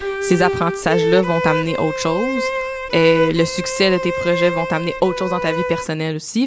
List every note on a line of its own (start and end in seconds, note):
0.00 0.83 G4
0.86 1.22 A4
1.22 1.64 B4
1.65 2.89 C5
2.89 3.31 B4
3.34 5.01 C5
5.02 5.86 B4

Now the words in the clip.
ces apprentissages-là vont t'amener autre chose. Et le succès de tes projets vont t'amener autre chose dans ta vie personnelle aussi.